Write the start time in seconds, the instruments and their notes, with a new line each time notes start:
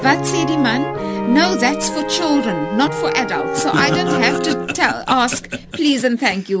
0.00 double bass C#3, saxophone F4, flute G#4, clarinet C#5
0.93 double bass G3, saxophone D#4, flute A#4, clarinet D#5
1.86 double bass G#3, flute G#4, clarinet C5
2.85 double bass D#3, clarinet A#4
3.30 saxophone C#4, flute G4
3.74 double bass F3, saxophone C4, flute F4, clarinet G#4